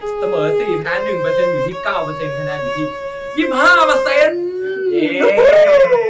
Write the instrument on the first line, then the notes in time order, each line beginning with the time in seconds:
violin
0.00 G#4
0.85 C5
1.71 C#5
3.41 C5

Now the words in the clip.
เสมอ 4 แพ้ 1%อยู่ที่ 9%คะแนนอยู่ที่ 25%เย้